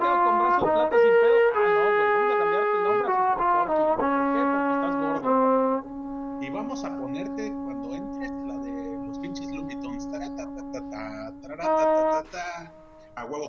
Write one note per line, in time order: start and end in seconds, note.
0.00 0.61 F4
0.64 0.91 D#4
0.91 1.52 A#4
1.54 3.06 G#4
3.06 3.37 F#4
3.38 3.67 F4
3.67 3.98 D#4
4.00 5.21 C#4
5.21 5.82 C4
5.82 11.62 C#4
11.62 12.23 D#4